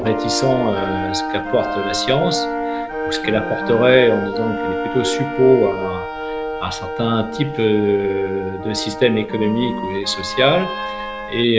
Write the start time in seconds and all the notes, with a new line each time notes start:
0.00 D4 F4 A#4 F5
0.72 D#4 G5
1.44 G#3 C5 F5
2.15 A#3 D4 A#4
2.86 D#3 D#4 G5
3.22 F3
3.59 G3
3.96 D#3
4.31 A#3 D4 F5
5.73 D#3 D#4 G5
8.57 D#4
9.28 G3 A#5
10.01 G#3 C5 G#5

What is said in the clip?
réticents à ce qu'apporte la science ou ce qu'elle apporterait en disant qu'elle est plutôt suppo à, un certain type euh, de système économique et social. Et,